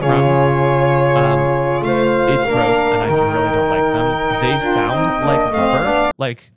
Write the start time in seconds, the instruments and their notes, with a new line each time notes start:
0.00 double bass C#3, saxophone F4, flute G#4, violin C#5
1.81 double bass A3, flute C5, violin F5
2.46 double bass A#3, saxophone D4, flute A#4
3.06 double bass D#3, saxophone D#4, violin G5
4.30 double bass D#4
4.60 double bass D4, saxophone F4
4.89 double bass C4, saxophone D#4, flute D#5
5.19 double bass A#3, saxophone D4
5.50 double bass A3, saxophone C4, violin F5
5.83 double bass B3, saxophone D4, flute D5